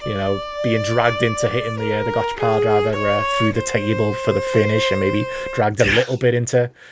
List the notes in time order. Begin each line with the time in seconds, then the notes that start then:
0.00 D5
1.77 A#4
2.38 G#4
2.92 C#5
3.54 C5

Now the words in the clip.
you know being dragged into hitting the uh, the Gotch power driver uh, through the table for the finish, and maybe dragged a little bit into